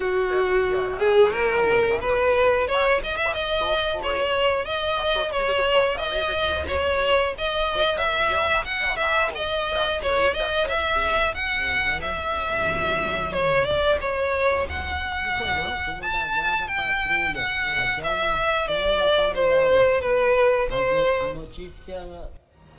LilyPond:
\new Staff \with { instrumentName = "violin" } { \time 4/4 \tempo 4 = 90 fis'4. gis'8 ais'4 b'4 | cis''8 dis''16 e''16 dis''4 cis''4 dis''4 | cis''4 dis''4 cis''4 dis''4 | e''4 fis''8 e''8 dis''4 cis''8 dis''8 |
e''4 fis''4 e''2 | cis''8 d''8 cis''4 fis''2 | a''4 g''4 fis''4 e''4 | d''4 c''4 b'4 c''4 | }